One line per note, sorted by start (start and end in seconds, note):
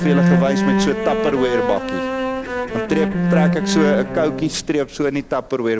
0.00 0.45 F3
0.45 0.90 G3
0.90 1.34 A3
1.34 1.77 B3
1.77 2.44 C4
2.46 2.68 B3
2.69 2.89 A3
2.89 3.11 G3
3.13 3.58 F3
3.58 4.02 G3
4.02 4.47 C3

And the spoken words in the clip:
vir julle gewys met so 'n Tupperware bakkie dan trek trek ek so 'n koutjie streep so in die Tupperware